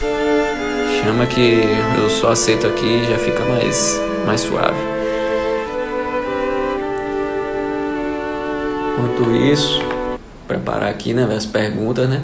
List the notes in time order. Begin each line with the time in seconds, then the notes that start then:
0.00 D4 A4 F5
0.53 B3 G#4
1.10 A3 C4 A4 E5
2.24 F4 B4 D5
3.38 G#3 E4
4.52 A3 A4 C5
5.65 B3 D4 B4
6.22 C4 G4
6.78 D4 A4
7.93 F#4
9.06 B3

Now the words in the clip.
Chama que eu só aceito aqui e já fica mais, mais suave. Enquanto isso, preparar aqui, né, as perguntas, né?